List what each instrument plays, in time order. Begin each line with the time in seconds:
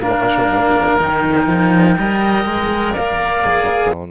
0.00 cello A#3 D4, oboe A#4, flute F5
0.98 cello D#3 D#4, flute G5
1.47 cello F3
1.98 cello G3 A#4, oboe D#5
2.45 cello G#3
2.92 cello A#3, oboe D5, flute F5
3.44 cello G#4